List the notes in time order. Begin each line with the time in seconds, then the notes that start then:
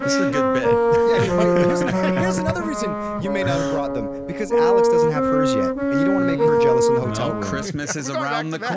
0.00 C#4
0.32 C4
0.62 A#3
1.27 F3
1.90 F#3
2.59 G#3
3.22 C#3
4.49 A#3
5.12 C4
5.75 C#4
6.37 A#3
7.02 G#3